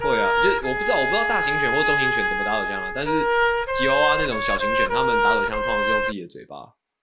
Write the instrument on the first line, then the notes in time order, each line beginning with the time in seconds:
oboe
0.00 A#4
0.63 G#4
3.05 A#4
3.67 C5
4.30 C#5
4.59 C5
4.88 A#4
5.52 C5